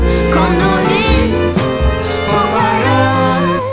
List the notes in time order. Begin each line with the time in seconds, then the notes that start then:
0.00 F3 F4 G#4 C5
0.26 D#4
0.50 D4 G4 B4
1.01 D#3 D#4 C5
1.27 D3 F4 B4 D5
1.55 C3 G4 C5 D#5
1.82 C4 G#4
2.05 D5 F5
2.32 B3 G4
2.58 C4 C5 D#5
2.86 D5
3.10 F3 G#4 D#5
3.37 F4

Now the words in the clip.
kom då hit. På parad